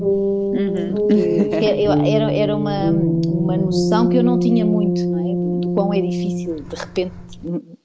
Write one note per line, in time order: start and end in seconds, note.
0.00 0.91 G3
0.91 1.84 G#3
1.85 2.77 D3
2.79 3.70 E3
3.70 6.47 F3